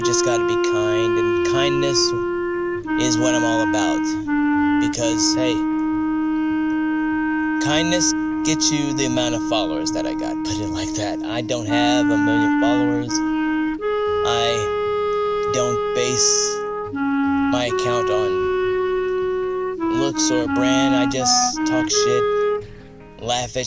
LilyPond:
\new Staff \with { instrumentName = "clarinet" } { \time 4/4 \tempo 4 = 85 f'1 | dis'2 d'4 dis'4~ | dis'1~ | dis'1~ |
dis'8 d'2 dis'4 gis'8~ | gis'1 | cis'4 fis'2. | e'8 dis'8 cis'4 b8 dis'8 gis'4 | }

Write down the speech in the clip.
just got to be kind and kindness is what I'm all about. Because hey, kindness gets you the amount of followers that I got. Put it like that. I don't have a million followers. I don't base my account on looks or brand. I just talk shit, laugh at